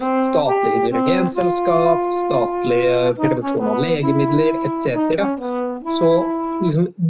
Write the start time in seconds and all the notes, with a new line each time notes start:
0.00 C4
0.45 G4
0.89 C4
1.32 F4
3.16 D#4
3.39 C#4
3.58 B3
3.99 E4
4.91 D#4
5.15 C#4
5.37 B3
5.81 E4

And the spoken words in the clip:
statlig hydrogenselskap, statlig eh, produksjon av legemidler etc. Så liksom,